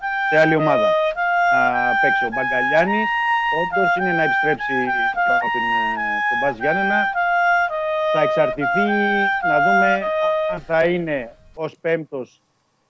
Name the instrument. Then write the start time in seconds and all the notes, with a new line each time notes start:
clarinet
0.00 G5
0.56 D#5
1.14 F5
1.71 G5
2.31 G#5
2.86 A#5
3.71 F5
3.98 G5
4.58 G#5
4.85 G5
5.14 F5
5.40 A#5
5.96 G#5
6.59 G5
7.14 F5
7.69 D#5
8.59 F5
8.87 G5
9.41 F5
9.99 D#5